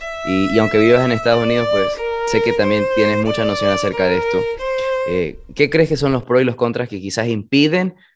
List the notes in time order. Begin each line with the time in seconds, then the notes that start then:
0.00 E5
1.30 D5
1.97 A#4
2.59 C5
3.25 D5
3.91 A#4
4.58 C5